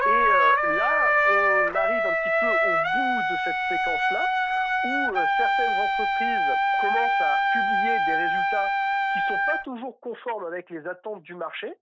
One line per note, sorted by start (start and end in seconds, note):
0.00 0.56 C#5
0.56 1.69 D5
1.74 2.85 E5
2.85 5.11 F#5
5.14 9.65 G5